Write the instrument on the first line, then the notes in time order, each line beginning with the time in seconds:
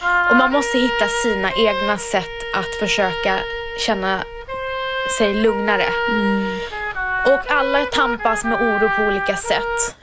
oboe
0.00 F4
0.50 A#4
1.49 C5
1.96 A#4
4.48 C5
5.46 A#4
6.71 G#4
6.94 F#4
7.45 B4
7.91 A#4
8.18 G#4
8.43 G4
9.43 A#4